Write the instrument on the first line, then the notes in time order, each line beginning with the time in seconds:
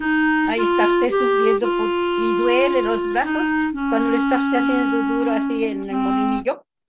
clarinet
0.00 D#4
0.55 F4
1.09 G4
1.60 F4
3.21 D#4
3.73 C#4
5.88 C4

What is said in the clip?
Ahí está usted sufriendo porque, y duele los brazos cuando le está haciendo duro así en el molinillo